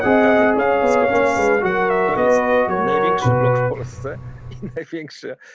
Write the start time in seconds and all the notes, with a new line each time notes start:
0.00 C4 G#4 D#5 F#5
0.55 C#4 C#5 F5
0.81 B3
1.08 A#3 C#4
1.35 G#3 B4
1.60 F#3 F#4 A#4 F#5
1.89 E5
2.15 B3 B4 D#5
2.67 F#3 A#4 C#5
3.21 B2 B4